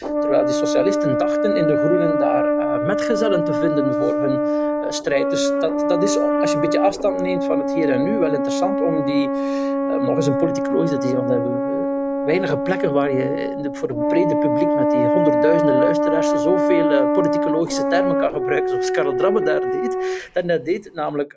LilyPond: \new Staff \with { instrumentName = "horn" } { \time 4/4 \tempo 4 = 95 d'1~ | d'1 | cis'4 d'2 cis'4~ | cis'1~ |
cis'1~ | cis'2 d'2~ | d'1 | cis'4 fis'2. | }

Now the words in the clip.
terwijl die socialisten dachten in de groenen daar metgezellen te vinden voor hun uh, strijd. Dus dat, dat is, als je een beetje afstand neemt van het hier en nu, wel interessant om die, uh, nog eens een politicologisch te zien, want weinige plekken waar je voor het brede publiek met die honderdduizenden luisteraars zoveel uh, politicologische termen kan gebruiken, zoals Karel Drabbe daar deed, dat deed, namelijk...